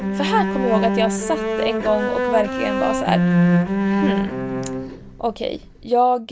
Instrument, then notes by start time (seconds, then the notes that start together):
cello
0.00 G3
1.19 A3
1.86 B3
2.44 C4
3.06 F3
3.66 G3
4.27 C3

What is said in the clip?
För här kommer jag ihåg att jag satt en gång och verkligen var så här. Hmm. Okej, jag...